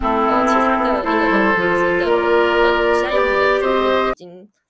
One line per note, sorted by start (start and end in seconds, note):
0.00 0.28 A3
0.00 1.02 C4
0.00 1.04 E4
0.00 1.03 A4
0.28 0.52 B3
0.52 0.76 C4
0.76 1.02 B3
1.02 1.30 A3
1.02 1.54 E4
1.02 2.06 A4
1.02 2.07 C5
1.30 1.54 G3
1.54 2.04 F3
1.54 3.12 F4
2.04 3.07 A#3
2.04 3.09 A#4
2.04 3.64 D5
3.09 3.61 B3
3.09 4.13 G4
3.09 3.60 D5
3.60 4.13 C4
3.60 4.12 C5
3.60 4.13 D#5